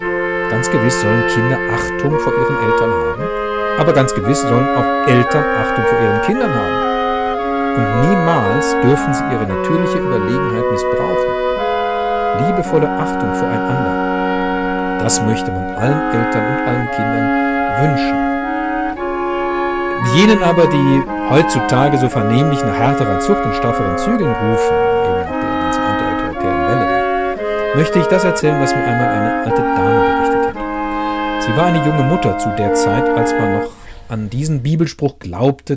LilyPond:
<<
  \new Staff \with { instrumentName = "flute" } { \time 4/4 \tempo 4 = 57 c''2 cis''4 dis''4 | f''4 g''4 gis''8 fis''8 f''4 | fis''4 cis''4 dis''4 f''4 | fis''1 |
f''4. fis''8 gis''4 ais''4 | gis''8 fis''8 f''2 fis''4 | gis''4 f''4 dis''4 f''4 | g''4 gis''4 f''2 | }
  \new Staff \with { instrumentName = "oboe" } { \time 4/4 a'2 ais'4 c''4 | cis''2 dis''4 cis''4~ | cis''4 b'8 ais'8 b'2 | ais'2. gis'4~ |
gis'2 cis''2 | c''4 cis''2. | dis''4 cis''4 c''8 ais'8 gis'4 | ais'4 c''2 ais'8 gis'8 | }
  \new Staff \with { instrumentName = "clarinet" } { \time 4/4 f'2. gis'4~ | gis'4 ais'4 gis'2 | cis'4 fis'2 gis'4 | cis'2. dis'4 |
cis'4. dis'8 f'4 fis'8 f'8 | dis'4 gis'2 ais'4 | dis'4 f'8 fis'8 gis'4 f'8 dis'8 | cis'4 dis'2 d'4 | }
  \new Staff \with { instrumentName = "bassoon" } { \time 4/4 f2 ais4 gis4 | cis'4 c'8 ais8 c'4 cis'8 b8 | ais8 gis8 fis4 b4 gis4 | fis2. c'4 |
cis'2 cis4 fis4 | gis4 cis'4. c'8 ais4 | c'4 cis'4 gis4 cis'8 c'8 | ais4 gis2 ais4 | }
>>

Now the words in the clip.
Ganz gewiss sollen Kinder Achtung vor ihren Eltern haben, aber ganz gewiss sollen auch Eltern Achtung vor ihren Kindern haben und niemals dürfen sie ihre natürliche Überlegenheit missbrauchen. Liebevolle Achtung voreinander. Das möchte man allen Eltern und allen Kindern wünschen. Jenen aber, die heutzutage so vernehmlich nach härterer Zucht und strafferen Zügeln rufen, eben nach der ganzen antiautoritären Welle da, möchte ich das erzählen, was mir einmal eine alte Dame berichtet hat. Sie war eine junge Mutter zu der Zeit, als man noch an diesen Bibelspruch glaubte,